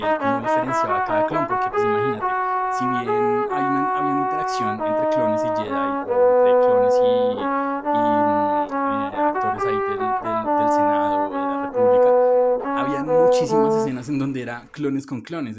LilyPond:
\new Staff \with { instrumentName = "trombone" } { \time 4/4 \tempo 4 = 138 dis'8 cis'8 dis'8 e'8 fis'8 dis'8 e'8 fis'8 | gis'4 fis'2 gis'4 | fis'2. dis'4~ | dis'4 cis'4 b2~ |
b4 cis'4 d'2 | cis'4 d'8 fis'8 g'4 fis'8 e'8 | d'2 cis'4 b4~ | b4 cis'4 b4 a4 | }